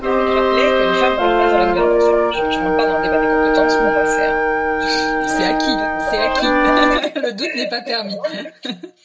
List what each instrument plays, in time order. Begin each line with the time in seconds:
0.00 bassoon C4, clarinet G4, oboe C5, flute D#5
1.17 bassoon A3, clarinet F4, flute F5
1.75 bassoon A#3, oboe A#4, flute D5
2.33 bassoon D#3, clarinet D#4, flute G5
5.25 bassoon D#4
6.16 oboe C5
6.40 bassoon B3, clarinet D4, oboe D5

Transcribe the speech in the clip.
permis de rappeler que les femmes ont leur place dans la gouvernance. Alors, je ne rentre pas dans le débat des compétences. Pour hmm. moi, c'est un. C'est acquis. C'est acquis. Hein. le doute n'est pas permis.